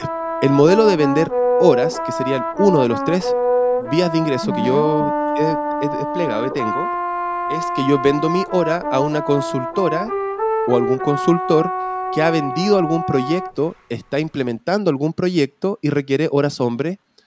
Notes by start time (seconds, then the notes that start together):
0.00 E4
0.66 D4
0.97 C#4
1.28 B3
1.94 E4
2.55 D4
2.87 C#4
3.21 B3
3.84 E4
4.47 D4
6.58 F4
8.48 E4
8.81 D4
9.11 E4
9.73 F4
10.07 G4
10.38 A4
10.69 G4
10.99 F#4